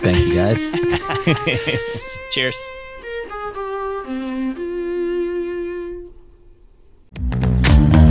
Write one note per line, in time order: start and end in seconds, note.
0.00 0.49 F4
0.49 0.73 D#4
0.73 0.98 F4
1.01 1.26 G4
1.26 1.51 G#4
1.51 2.00 A#4
2.00 3.01 C5
3.02 3.28 A#4
3.29 3.54 G#4
3.54 4.04 G4
4.04 4.55 C4
4.55 6.08 F4